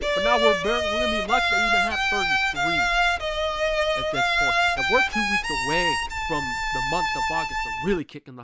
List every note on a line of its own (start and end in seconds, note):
0.02 0.64 D5
0.64 1.27 D#5
1.28 1.90 F5
1.90 2.54 G5
2.55 3.19 F5
3.19 4.13 D#5
4.13 4.77 F5
4.77 5.09 G5
5.12 5.43 G#5
5.43 6.07 A#5
6.10 7.98 A5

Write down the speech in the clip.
But now we're we're to be lucky to even have 33 at this. And we're two weeks away from the month of August to really kick in the